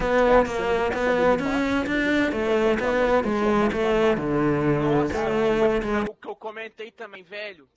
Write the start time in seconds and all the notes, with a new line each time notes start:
0.00 B3
0.45 A#3
0.93 B3
1.39 C#4
1.86 D4
2.32 A3
2.79 B3
3.24 G#3
3.72 A3
4.17 D3
5.12 A3
5.82 G#3